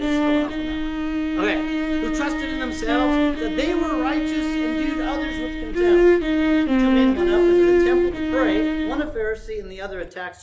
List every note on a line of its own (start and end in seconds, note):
0.00 0.48 D4
0.49 2.87 D#4
2.87 3.34 D4
3.35 5.73 D#4
5.74 6.21 F4
6.21 6.67 D#4
6.67 7.15 C4
7.16 8.12 F4
8.12 9.07 D#4